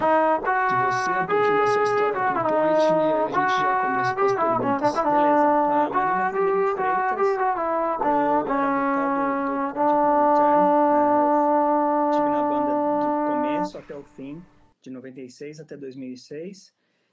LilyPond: \new Staff \with { instrumentName = "trombone" } { \time 4/4 \tempo 4 = 140 dis'4 fis'2 gis'4~ | gis'4 fis'8 e'16 dis'2 fis'16~ | fis'4.~ fis'16 g'8 e'8 cis'8 d'16 e'16 d'16~ | d'4.~ d'16 fis'4 g'4 fis'16~ |
fis'8. g'8 fis'8 e'4 d'4 cis'16~ | cis'2~ cis'8. d'4~ d'16~ | d'1~ | d'1 | }